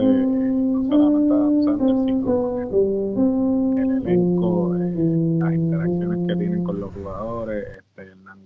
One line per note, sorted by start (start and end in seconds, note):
0.00 0.88 C4
0.88 1.78 D4
1.79 2.24 C4
2.26 2.70 B3
2.72 3.15 G3
3.15 4.05 C4
4.06 4.94 F3
4.94 5.83 E3
5.83 6.72 F3